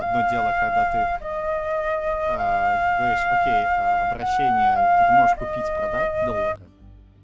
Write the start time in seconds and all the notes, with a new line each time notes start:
0.00 F5
1.20 D#5
2.37 F5
4.19 F#5
4.75 F5
5.36 D#5